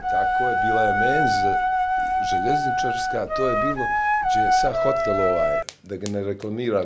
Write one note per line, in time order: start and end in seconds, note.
0.00 3.27 F#5
3.27 3.74 D#5
3.75 4.22 G#5
4.22 4.69 F#5
4.71 5.62 E5